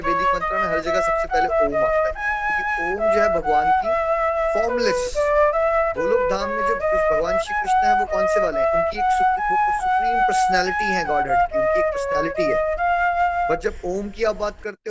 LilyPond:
\new Staff \with { instrumentName = "flute" } { \time 4/4 \tempo 4 = 141 cis''4 dis''4 e''4 fis''8 e''8 | dis''4 gis''2 e''4 | fis''4 e''2 b'4 | d''4 e''4 b'4 cis''4 |
dis''4 e''8 gis''8 fis''4 dis''4 | e''4 fis''4 gis''4 fis''4~ | fis''4 gis''4 fis''8 f''8 dis''4 | cis''4 dis''4 f''2 | }